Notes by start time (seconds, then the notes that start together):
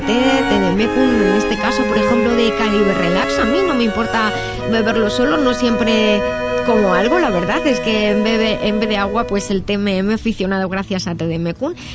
0.00 A#3 C#4 A#4 F#5
0.77 C4 D#4 G#4 G#5
1.53 G#3 G#4 C5
2.28 C#4 C#5 E5
3.82 A#3 F#4 F#5
4.55 B3 B4 D#5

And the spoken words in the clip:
té, té de mecum, en este caso, por ejemplo, de Calibre Relax. A mí no me importa beberlo solo, no siempre como algo, la verdad es que en vez de, en vez de agua, pues el té me, aficionado gracias a de mecum.